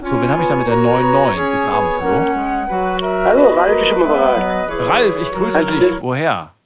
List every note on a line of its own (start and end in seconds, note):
0.00 0.33 C#4
0.00 0.66 F4
0.00 2.67 C#5
0.00 0.68 G#5
0.34 0.64 B3
0.64 0.98 A#3
0.64 1.32 F#4
0.64 1.36 A#5
1.00 1.33 B3
1.32 1.68 C#4
1.32 1.99 G#4
1.32 1.99 G#5
1.69 2.01 B3
1.99 2.34 A#3
1.99 2.67 C#4
1.99 2.99 F#5
2.34 2.67 G#3
2.67 3.32 F#3
2.67 4.01 F#4
2.67 3.00 B4
3.00 3.34 A#4
3.00 3.31 E5
3.31 3.65 B3
3.31 5.33 B4
3.31 3.98 D#5
3.65 3.99 A#3
4.01 4.35 G#3
4.01 4.67 B3
4.01 4.34 E5
4.35 4.67 F#3
4.35 4.68 D#5
4.67 5.33 E3
4.67 5.31 G#4
4.67 6.02 C#5
5.31 6.01 F#3
5.31 5.65 F#4
5.31 5.99 A#4
5.66 5.99 E4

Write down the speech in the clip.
So, wen habe ich da mit der 99? Guten Abend, hallo. Hallo, Ralf ist am Apparat. Ralf, ich grüße Hallo. dich. Woher?